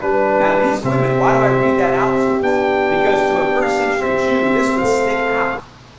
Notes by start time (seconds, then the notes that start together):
0.00 G3 D4 B4
0.80 C3 C4 G4 E5
1.62 C4
2.41 B3 D4 G5
3.61 F5
3.98 C4 E5
4.78 A3 A4 F5